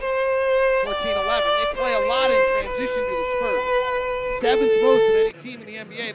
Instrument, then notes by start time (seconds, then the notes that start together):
violin
0.00 C5
0.85 D5
1.75 C5
2.64 B4
4.42 A4